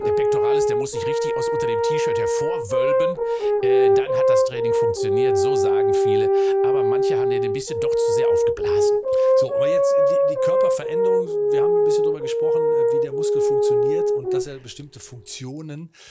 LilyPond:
\new Staff \with { instrumentName = "horn" } { \time 4/4 \tempo 4 = 133 gis'2 ais'2~ | ais'2 c''4 ais'8 gis'8 | g'4 c''4 ais'4 g'4~ | g'1~ |
g'4 ais'2 gis'4 | c''4 cis''2 c''4 | ais'4 gis'2 ais'4~ | ais'4 gis'2~ gis'8 fis'8 | }